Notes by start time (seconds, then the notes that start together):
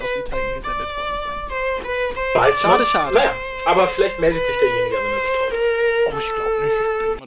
0.00 B4
0.31 C5
0.63 D5
1.49 C5
1.84 B4
2.15 C5
2.43 D5
3.05 C5
4.30 B4
4.91 C5
5.50 A#4
6.11 A4